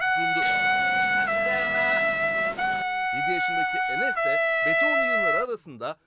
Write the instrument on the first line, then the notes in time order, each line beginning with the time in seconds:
trumpet
0.00 F#5
1.26 E5
2.57 F#5
4.15 E5